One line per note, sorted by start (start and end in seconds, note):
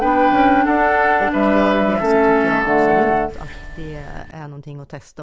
0.00 0.31 B3
0.00 1.98 D4
0.00 0.65 B4
0.00 0.65 G5
0.31 0.64 C#4
0.65 1.33 D4
0.65 1.30 A4
0.65 1.31 F#5
1.32 2.00 G3
1.32 1.98 B4
1.32 2.64 E5
1.99 2.63 A3
1.99 2.64 C#4
1.99 3.31 A4
2.63 3.29 D3
2.63 3.30 A3
2.63 3.31 F#5